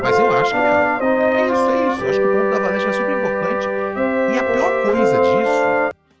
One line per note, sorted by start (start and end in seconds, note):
0.00 0.52 A3
0.00 0.51 F4
0.00 0.49 C5
0.00 1.00 F5
0.51 1.00 B3
0.51 1.00 D4
0.51 0.98 D5
0.98 1.98 C4
0.98 1.48 D#4
0.98 1.96 C5
0.98 1.49 D#5
1.48 1.97 F4
1.48 3.95 D5
1.98 3.95 G3
1.98 4.93 G4
1.98 3.96 B4
3.95 4.44 C4
3.95 5.91 C5
3.95 4.93 E5
4.46 4.95 A#3
4.94 5.91 A3
4.94 5.43 C4
4.94 5.91 F5
5.43 5.91 D4